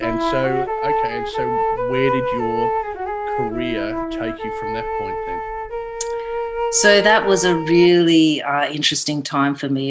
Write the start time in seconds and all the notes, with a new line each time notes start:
0.00 E4
0.43 F#4
0.66 A4
1.08 G#4
1.33 A4
1.76 B4
2.38 A4
2.82 G#4
2.94 F#4
3.05 G#4
3.50 E4
4.38 A4
5.70 A#4